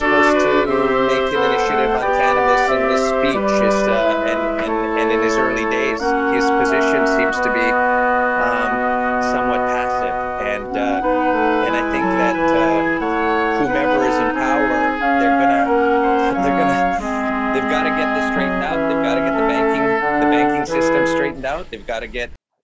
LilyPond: <<
  \new Staff \with { instrumentName = "flute" } { \time 4/4 \tempo 4 = 90 d''4 e''4 fis''4 g''8 fis''8 | e''4 d''4 e''4 cis''4~ | cis''4 fis''4 e''4 dis''4~ | dis''1 |
fis''4. gis''2 fis''8~ | fis''4. gis''4 f''4 fis''8~ | fis''8 f''4 dis''2~ dis''8 | e''2 fis''4 b'4 | }
  \new Staff \with { instrumentName = "oboe" } { \time 4/4 a'8 b'8 c''2 d''4~ | d''8 c''8 b'2 a'4~ | a'4 fis'2.~ | fis'1~ |
fis'8 b'4. a'8 b'8 gis'8 cis''8~ | cis''8 b'8 a'8 gis'2 ais'8 | c''8 cis''4 gis'2~ gis'8~ | gis'4 a'2 gis'4 | }
  \new Staff \with { instrumentName = "clarinet" } { \time 4/4 fis'4 g'4 a'4 g'4~ | g'2 e'2~ | e'4 cis'2 b4~ | b1 |
cis'8 dis'4 e'2~ e'8~ | e'8 dis'2 cis'4.~ | cis'4. c'2~ c'8 | cis'2 d'4 e'4 | }
  \new Staff \with { instrumentName = "bassoon" } { \time 4/4 d'4 c'4 b8 a8 b4 | c'4 g4 gis4 a4~ | a4 ais2 b4~ | b4 b,2.~ |
b,8 b8 a8 gis8 fis8 e4 a8~ | a8 b4 c'4 cis'4 ais8~ | ais8 fis4 gis2 fis8 | e4 a4 d4 e4 | }
>>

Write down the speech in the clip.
supposed to make an initiative on cannabis in his speech? His uh, and and and in his early days, his position seems to be um, somewhat passive, and uh, and I think that uh, whomever is in power, they're gonna they're gonna they've got to get this straightened out. They've got to get the banking the banking system straightened out. They've got to get